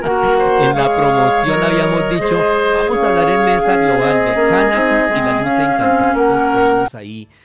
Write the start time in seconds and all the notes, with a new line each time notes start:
0.00 A#3 F#4 A#4 F#5
0.38 C5
0.72 G#3 G#4 C#5 F5
1.45 F#3 A#4 D#5
2.18 G#3 G#4 C5
2.89 C#3 C#5 F5
3.62 C#4 G#4
4.00 C4 D#5
4.33 A#3 C#4
4.72 C4 D#4
5.08 G#3 C4
5.42 C#4 F5
5.80 C4
6.13 A#3 A#4 F#5